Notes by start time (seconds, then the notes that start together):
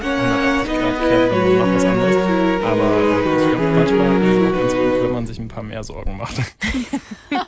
0.00 A#3 C#4 C#5 F#5
0.64 B3 D#4 B4 D#5
0.99 E4
1.30 F#3 F#4 C#5
1.62 C#4
1.95 F#4 A#4
2.27 E4
2.60 G#3 D#4 B4
2.93 G#4
3.24 D#3 F#4
3.56 E3 C#4 G#4
3.89 F#3 A#4
4.21 D#4 F#4
4.38 E4
4.52 B2 D#4 B4